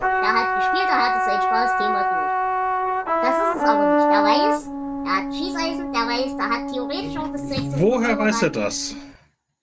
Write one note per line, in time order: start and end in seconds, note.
0.02 3.06 F#4
3.06 3.57 E4
3.58 4.59 D4
4.59 9.15 C#4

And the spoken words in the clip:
der hat gespielt, der hatte sein Spaßthema durch. Das ist es aber nicht. Der weiß, der hat Schießeisen, der weiß, der hat theoretisch auch das Zeug Woher weiß er das?